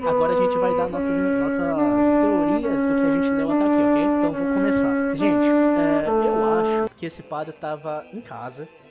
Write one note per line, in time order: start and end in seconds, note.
0.00 0.86 B3
0.91 1.75 C#4
1.75 2.61 D4
2.61 3.47 C#4
3.47 4.31 D4
4.31 5.17 C#4
5.17 6.03 D4
6.05 6.87 A3